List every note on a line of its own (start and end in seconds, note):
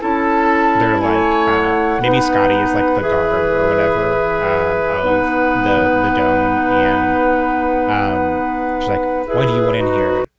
0.00 1.01 C#4
0.00 2.00 E4
0.00 1.01 A4
0.00 1.00 A5
1.00 2.00 A3
1.00 2.01 C#5
1.00 1.50 G#5
1.50 3.00 F#5
2.00 3.00 B3
2.00 3.00 D#4
2.00 10.25 B4
3.00 4.99 E3
3.00 5.00 G#4
3.00 5.00 E5
4.99 9.24 B3
4.99 9.26 D#4
4.99 9.25 F#5
9.26 9.76 E4
9.26 9.76 G#4
9.26 10.25 B4
9.76 10.25 D#4
9.76 10.25 F#4